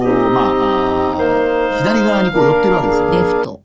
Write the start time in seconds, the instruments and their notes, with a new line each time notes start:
0.00 bassoon C4, saxophone D#4, clarinet G4, oboe D#5
1.14 bassoon A#3, clarinet C5, oboe F5
1.69 bassoon G#3
2.31 bassoon A#3, saxophone D4, clarinet A#4
2.88 clarinet G#4